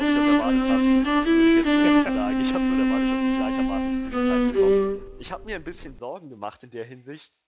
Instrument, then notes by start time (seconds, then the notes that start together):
viola
0.00 D4
0.41 C4
1.04 D4
1.25 E4
1.64 D4
2.04 C4
4.12 B3
4.54 G3